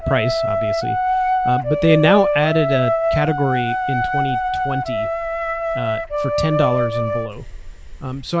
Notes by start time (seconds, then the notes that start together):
0.00 E5
0.81 F#5
1.63 D5
2.44 E5
3.24 F#5
4.84 E5
6.09 D5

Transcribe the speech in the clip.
price obviously. Uh, but they now added a category in 2020 uh, for ten dollars and below. Um, so